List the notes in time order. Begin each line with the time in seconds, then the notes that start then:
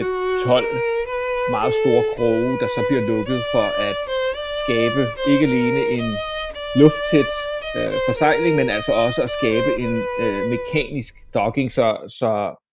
0.00 F#4
0.55 A#4
1.05 B4
1.61 A4
2.17 B4
3.26 D5
4.07 C5
4.34 D5
5.16 C5
5.42 A#4
5.98 D#5
6.54 D5
7.61 D#5
7.89 C5
8.15 A#4
8.70 D#5
9.27 D5
9.51 C5
9.79 B4